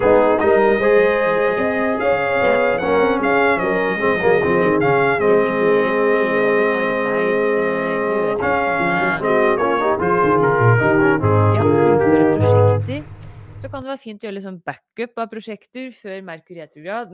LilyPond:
<<
  \new Staff \with { instrumentName = "trumpet" } { \time 4/4 \tempo 4 = 150 gis'4 dis''2.~ | dis''4 f''2 fis''4 | f''4 dis''2. | f''4 dis''2.~ |
dis''1~ | dis''4 f''2 dis''4 | cis''4 c''4 ais'2 | gis'2 g'4 gis'4 | }
  \new Staff \with { instrumentName = "horn" } { \time 4/4 dis'4 ais'4 c''2 | dis''4 cis''2 ais'4 | gis'4 ais'4 gis'2~ | gis'1~ |
gis'1~ | gis'2. fis'4 | f'8 g'8 gis'2 g'4 | dis'4 f'4 dis'2 | }
  \new Staff \with { instrumentName = "trombone" } { \time 4/4 b4 dis'4 gis'2~ | gis'2. cis'4~ | cis'2 c'8 ais8 c'4 | cis'4 c'2.~ |
c'1~ | c'4 cis'2 c'4 | cis'8 dis'8 f'2 dis'8 cis'8 | c'4 ais2 b4 | }
  \new Staff \with { instrumentName = "tuba" } { \time 4/4 gis4 g4 gis2 | c'4 cis'4 b4 ais8 c'8 | cis'4 fis4 gis8 fis8 f8 dis8 | cis4 gis2.~ |
gis1~ | gis4 cis'4 f8 fis8 gis4 | ais4 f8 dis8 cis8 ais,8 dis4 | gis,4 d4 dis4 gis,4 | }
>>